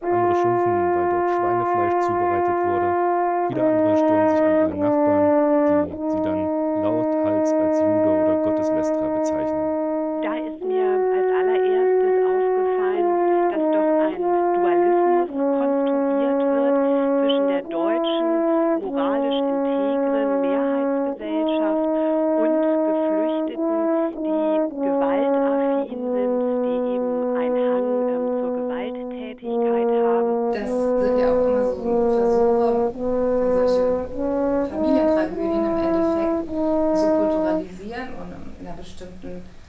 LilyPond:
\new Staff \with { instrumentName = "horn" } { \time 4/4 \tempo 4 = 51 f'2. dis'4 | d'4 dis'2.~ | dis'4 fis'2 f'8 dis'8 | f'4 cis'2 e'4 |
cis'2 dis'2 | e'8 dis'8 cis'4 b2~ | b4 ais4 b4 ais4 | b4 cis'8 dis'8 e'4 dis'4 | }